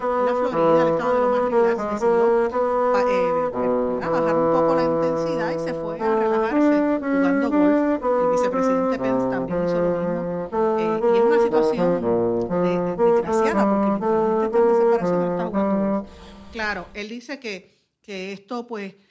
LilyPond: \new Staff \with { instrumentName = "bassoon" } { \time 4/4 \tempo 4 = 120 b4 e4 b4 ais8 gis8 | ais4 b2 b,4 | e1 | a4 d'4 cis'4 d'4 |
b4 c'4 c4 f4~ | f4 a4 ais4 dis8 f8 | ais,4 f4 ais8 a8 g4 | a4 ais4 f4 g4 | }